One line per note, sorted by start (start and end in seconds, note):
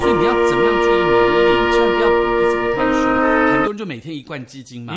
0.00 2.75 A#3
0.00 2.74 F4
0.00 3.21 A#4
0.00 2.76 D5
2.75 3.67 C4
2.75 3.67 D#4
2.75 3.67 D#5
3.21 3.67 A4